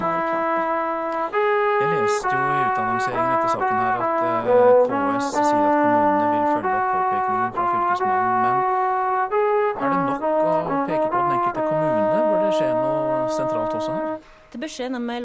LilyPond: \new Staff \with { instrumentName = "trombone" } { \time 4/4 \tempo 4 = 135 e'2. gis'4~ | gis'4 fis'2 e'4 | fis'4 e'4 b4 cis'4 | d'2. fis'4~ |
fis'4 f'4 fis'2~ | fis'4 gis'4 cis'4 dis'4 | cis'8 dis'8 f'4 dis'2~ | dis'1 | }